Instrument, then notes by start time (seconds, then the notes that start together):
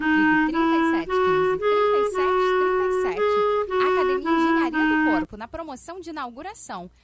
clarinet
0.00 D#4
0.50 E4
1.06 F#4
1.58 G#4
2.11 F#4
3.13 G#4
3.67 F#4
4.22 E4
4.70 D#4